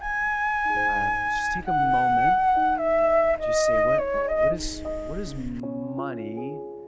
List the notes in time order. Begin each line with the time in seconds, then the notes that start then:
0.00 G#5
1.64 F#5
2.77 E5
3.39 D#5
3.98 C#5
4.27 D#5